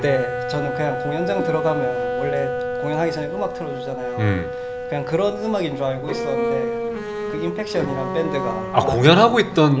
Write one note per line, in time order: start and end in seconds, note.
0.00 6.09 B3
6.10 6.94 A#3
6.94 7.81 G#3
7.82 9.56 F#3